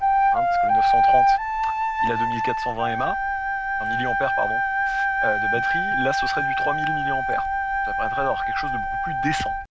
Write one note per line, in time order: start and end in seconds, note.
0.00 0.34 G5
0.34 0.68 F5
0.68 1.37 G5
1.37 2.75 A5
2.78 9.66 G5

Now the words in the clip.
hein, parce que le 930, il a 2420 mAh, enfin milliampères pardon, euh, de batterie. Là, ce serait du 3000 milliampères. Ça permettrait d'avoir quelque chose de beaucoup plus décent